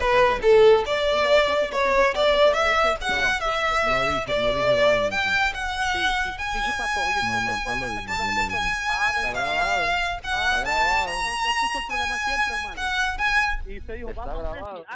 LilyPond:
\new Staff \with { instrumentName = "violin" } { \time 4/4 \tempo 4 = 141 b'4 a'4 d''2 | cis''4 d''4 e''4 fis''4 | e''2 d''2 | g''4 fis''2 gis''4~ |
gis''2. a''4 | gis''2 f''2 | fis''4 a''4 ais''2 | gis''2 fis''4 gis''4 | }